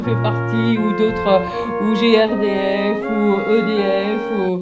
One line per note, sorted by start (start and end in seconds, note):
0.00 0.76 A#2
0.00 0.75 C#4
0.00 0.76 F4
0.00 0.75 A#4
0.75 1.49 F3
0.75 2.25 F4
0.75 1.49 A4
0.75 1.50 C5
1.49 2.24 A#3
1.49 2.23 A#4
1.49 2.25 C#5
2.23 3.02 C4
2.23 3.00 D#4
2.23 3.73 G#4
2.23 3.01 D#5
3.01 3.73 C#4
3.01 4.49 C#4
3.01 3.76 F5
3.73 4.48 A#3
3.73 4.49 A#4
3.73 4.49 G5